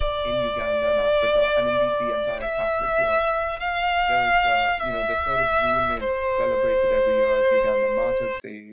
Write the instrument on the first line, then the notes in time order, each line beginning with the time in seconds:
violin
0.00 D5
2.41 E5
3.59 F5
4.79 E5
6.00 C5